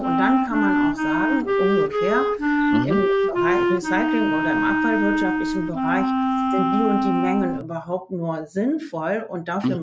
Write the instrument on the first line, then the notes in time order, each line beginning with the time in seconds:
clarinet
0.00 C4
0.49 D4
0.94 D#4
1.44 G4
1.90 G#4
2.38 D4
2.87 G4
3.32 F4
3.81 D#4
5.72 C4